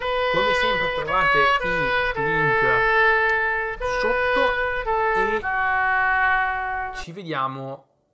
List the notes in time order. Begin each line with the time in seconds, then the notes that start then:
0.00 B4
1.07 C#5
1.60 B4
2.14 A4
3.80 B4
4.85 A4
5.42 F#4